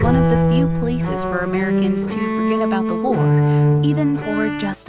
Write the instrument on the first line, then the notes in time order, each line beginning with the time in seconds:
double bass
0.01 E3
1.04 F#3
1.56 G3
2.10 A3
3.14 D3
4.21 D4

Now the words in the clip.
one of the few places for Americans to forget about the war, even for just